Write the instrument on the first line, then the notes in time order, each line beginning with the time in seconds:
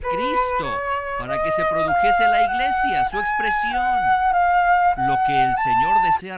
flute
0.02 B4
0.62 C#5
1.25 D#5
1.87 F5
2.46 F#5
3.11 G#5
3.71 F#5
4.32 F5
4.95 F#5
5.56 A5